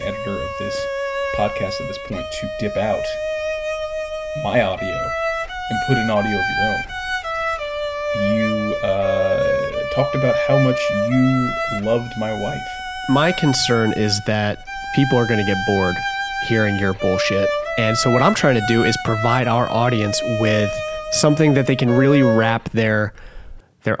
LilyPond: \new Staff \with { instrumentName = "violin" } { \time 4/4 \tempo 4 = 85 cis''2. dis''4~ | dis''2~ dis''8. e''4 fis''16~ | fis''8. g''4 fis''8 e''8 d''4~ d''16~ | d''8. cis''4 d''2 e''16~ |
e''8. fis''2.~ fis''16~ | fis''8. g''2.~ g''16 | d''4 e''4 fis''4 e''8 dis''8~ | dis''2. cis''4 | }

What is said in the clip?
editor of this podcast at this point to dip out my audio and put in audio of your own you uh, talked about how much you loved my wife. My concern is that people are going to get bored hearing your bullshit. And so, what I'm trying to do is provide our audience with something that they can really wrap their their